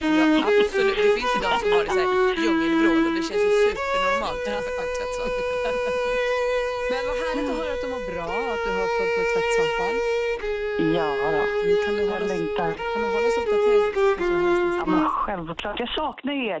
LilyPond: \new Staff \with { instrumentName = "violin" } { \time 4/4 \tempo 4 = 127 dis'4 gis'8 g'8 gis'8 b'8 ais'8 gis'8 | fis'4 e'2 gis'4 | cis''4 b'2.~ | b'1~ |
b'4. ais'2~ ais'8~ | ais'2 gis'2~ | gis'2. ais'4~ | ais'8 gis'4 g'8 f'4. dis'8 | }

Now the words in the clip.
Ja, absolut. Det finns ju de som har det så här djungelvrål och det känns ju supernormalt jämfört med tvättsvamp. Men vad härligt att höra att du mår bra och att du har fullt med tvättsvampar. Ja då. Mm, Kan du, Jag hålla oss, längtar. kan du hålla oss uppdaterade också? Kanske höras nästa Ja, men självklart. Jag saknar er.